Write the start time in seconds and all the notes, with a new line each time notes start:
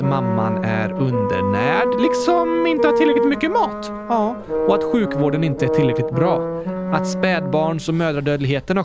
0.00 F#3
1.09 B3
2.76 A#3
3.30 G#3
4.46 D#3
4.98 C#3
5.56 D#3
6.10 E3
6.64 F#3